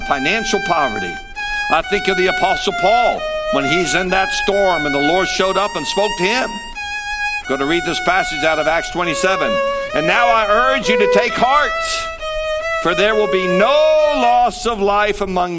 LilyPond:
\new Staff \with { instrumentName = "violin" } { \time 4/4 \tempo 4 = 133 g''2. gis''4 | fis''2 f''4 dis''4 | f''8 fis''8 gis''4 fis''2 | ais''2. gis''4~ |
gis''8 fis''2.~ fis''8 | cis''2 dis''8 cis''8 dis''4 | b'4 e''2 dis''4 | e''8 dis''8 cis''2 dis''4 | }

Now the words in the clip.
financial poverty. I think of the Apostle Paul when he's in that storm and the Lord showed up and spoke to him I'm going to read this passage out of Acts 27. And now I urge you to take heart, for there will be no loss of life among